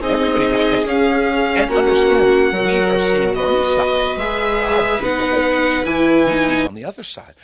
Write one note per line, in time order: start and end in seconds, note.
0.00 0.83 C4
0.00 0.84 D#4
0.00 1.67 G#4
0.00 0.86 D#5
0.85 1.68 C#4
0.85 2.53 C#4
0.85 1.70 F5
1.68 2.51 A#3
1.68 2.52 F#4
1.68 3.34 F#5
2.51 3.34 F#3
2.51 4.19 F#4
2.51 3.35 A#4
3.34 4.16 B3
3.34 6.67 B4
3.34 4.18 D#5
4.16 4.99 G#3
4.16 5.01 G#4
4.16 5.01 E5
5.00 5.84 B3
5.00 5.84 D#4
5.00 5.85 F#5
5.84 6.67 E3
5.84 6.26 E4
5.84 6.67 G#5
6.26 6.67 D#4